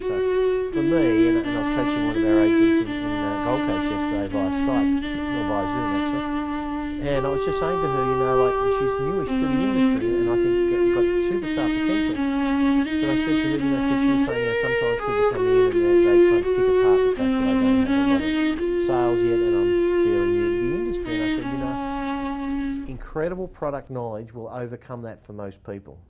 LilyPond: \new Staff \with { instrumentName = "viola" } { \time 4/4 \tempo 4 = 84 fis'4 e'4 d'4 e'4 | d'2 cis'4 d'4~ | d'2 g'2~ | g'4 c'4 f'2 |
dis'4 cis'4 dis'4 cis'4 | ais'4 gis'8 fis'8 f'4 fis'4 | c'4 cis'8 dis'8 f'2~ | f'4. dis'8 cis'2 | }